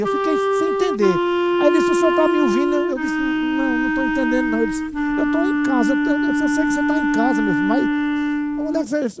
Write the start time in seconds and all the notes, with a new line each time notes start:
0.03 G4
0.99 F4
2.94 D#4
4.92 D4